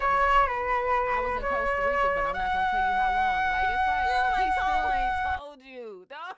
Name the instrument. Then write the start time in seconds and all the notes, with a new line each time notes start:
flute
0.00 C#5
0.47 B4
1.41 C#5
2.33 F#5